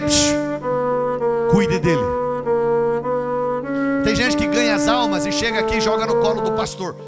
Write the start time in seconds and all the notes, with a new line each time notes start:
0.00 D4
0.61 B3
1.19 A#3
1.82 B3
2.44 A#3
3.01 B3
3.61 C#4
4.24 D4
5.48 A3
6.05 A#3
6.35 A3